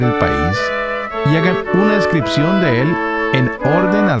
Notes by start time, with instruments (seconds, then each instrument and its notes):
0.00 bassoon D4, clarinet A4, oboe D5, flute F#5
0.51 bassoon G#3, clarinet B4, flute E5
1.10 bassoon A3, clarinet A4, oboe C#5
1.38 clarinet G4
1.63 bassoon D3, clarinet F#4, oboe A4, flute D5
2.18 bassoon G#3, clarinet E4, oboe B4, flute E5
2.75 bassoon A3, oboe A4, flute C#5
3.56 bassoon B3, clarinet D4, oboe G#4, flute D5
3.85 oboe F#4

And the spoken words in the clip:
el país y hagan una descripción de él en orden al